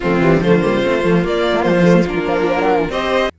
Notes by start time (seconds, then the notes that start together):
0.00 F3 A3 C4 F4
0.20 E3 G3
0.40 F3 A3 F4 C5
0.61 G3 A#3
0.83 A3 C4
1.02 F3 A3
1.22 A#3 D5
1.62 F3 C5
1.83 A3
2.06 A#3 D4 A#4
2.89 C4 G4 C5 D#5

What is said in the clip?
que, que o meu ele. Que, cara, eu não sei explicar, ele era.